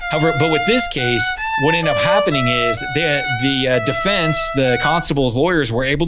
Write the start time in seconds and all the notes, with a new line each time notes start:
0.00 F5
0.97 F#5
1.37 A5
1.83 D5
2.31 E5
2.76 F#5
3.73 E5
4.61 F#5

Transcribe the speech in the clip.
However, but with this case, what ended up happening is the the uh, defense, the constable's lawyers were able